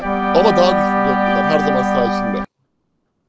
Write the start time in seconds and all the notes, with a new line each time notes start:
0.00 G3 B3 G4 D5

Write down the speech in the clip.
Ama daha güçlü döndüler her zaman saha içinde.